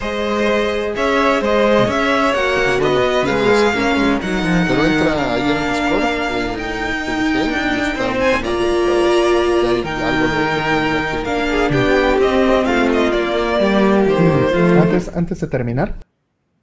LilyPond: <<
  \new Staff \with { instrumentName = "violin" } { \time 4/4 \tempo 4 = 128 dis''2 e''4 dis''4 | e''4 fis''4 dis''4 f''4~ | f''4 fis''2 f''4~ | f''2 g''2~ |
g''4. gis''8 ais''2~ | ais''4 g''2. | f''4 g''4 dis''4 f''8 dis''8 | d''2 c''2 | }
  \new Staff \with { instrumentName = "violin" } { \time 4/4 c''2 cis''4 c''4 | cis''2 b'2 | ais'1~ | ais'1~ |
ais'4 c''4 d''2~ | d''4 ais'2.~ | ais'8 gis'8 g'2 f'4~ | f'4 g'2 f'8. dis'16 | }
  \new Staff \with { instrumentName = "viola" } { \time 4/4 gis'1~ | gis'4 fis'2 gis'4 | cis'4 dis'2 d'4~ | d'2 dis'2~ |
dis'2 f'2~ | f'4 dis'2. | d'2 c'2 | ais2. a4 | }
  \new Staff \with { instrumentName = "cello" } { \time 4/4 gis2 cis'4 gis4 | cis'4 ais4 b4 gis4 | ais8 gis8 fis8 f8 dis4 ais4~ | ais2 dis'2 |
d'4 c'4 ais2~ | ais4 dis2. | ais4 b4 c'4 a4 | ais4 g4 dis4 f4 | }
>>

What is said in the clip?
Cracker. Mm. Y pues bueno, viene la siguiente. Pero entra ahí en el Discord, eh, te dejé y está un canal dedicado a eso. Ya hay algo de, comunidad aquí en México. Mm. Ahorita puedo apoyar también en eso. Mm, antes, antes de terminar,